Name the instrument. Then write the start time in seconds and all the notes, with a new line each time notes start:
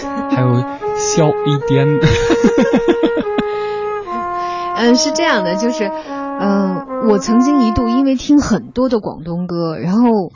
trombone
0.00 C#4
0.80 G#4
1.60 A#4
3.22 G#4
4.04 F4
4.84 D#4
6.05 C#4
6.86 C4
7.25 F4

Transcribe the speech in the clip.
还有笑一点。嗯， 是这样的，就是，嗯、我曾经一度因为听很多的广东歌，然后